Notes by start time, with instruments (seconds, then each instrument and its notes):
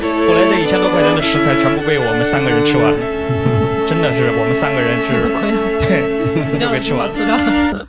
0.00 cello A3, viola E4, violin A4 C#5
0.61 cello B3, viola D4, violin D5
0.90 violin G#4
1.19 cello C#4, viola E4, violin A4 E5
1.80 cello D4, viola D4, violin F#5
2.37 cello D3
2.96 cello A3, viola C#4, violin E5
7.14 viola D4, cello D4, violin F5
7.46 violin A#4